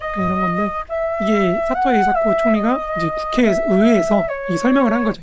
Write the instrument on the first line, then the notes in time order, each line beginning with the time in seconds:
flute
0.00 D#5
0.88 E5
1.74 F#5
2.14 E5
2.54 D#5
3.42 E5
4.28 C#5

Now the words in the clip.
그러니까 이런 건데 이게 사토 에 이사쿠 총리가 이제 국회 의회에서 이 설명을 한 거죠.